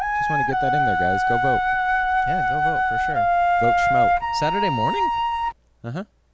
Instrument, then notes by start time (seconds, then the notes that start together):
flute
0.00 G#5
0.51 F#5
3.14 F5
4.19 A#5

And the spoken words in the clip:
Just want to get that in there, guys. Go vote. Yeah, go vote for sure. Vote schmote. Saturday morning? Uh huh.